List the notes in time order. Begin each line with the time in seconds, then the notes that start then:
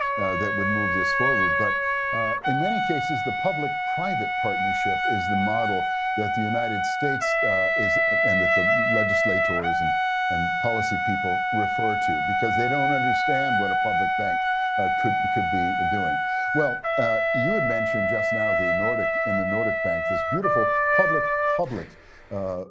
0.00 C#5
2.43 F#5
7.21 E5
9.63 F#5
16.83 E5
20.42 D5